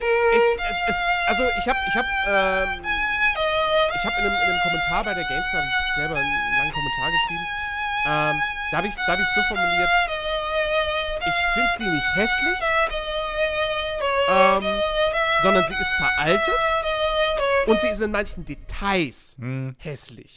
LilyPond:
\new Staff \with { instrumentName = "violin" } { \time 4/4 \tempo 4 = 107 ais'4 f''2 g''4~ | g''4 gis''4 dis''4 f''4~ | f''4 fis''2 gis''4 | ais''4 gis''2. |
fis''4 f''4 dis''2 | f''4 fis''4. e''8 dis''4~ | dis''4 cis''4 dis''4 e''4 | fis''4 e''4 dis''4 cis''8 dis''8 | }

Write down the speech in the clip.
Es, es, es, also ich habe ich hab, ähm, ich hab in, einem, in einem Kommentar bei der GameStar, habe ich selber einen langen Kommentar geschrieben, ähm, da habe ich es hab ich's so formuliert, ich finde sie nicht hässlich, ähm, sondern sie ist veraltet und sie ist in manchen Details Hm, hässlich.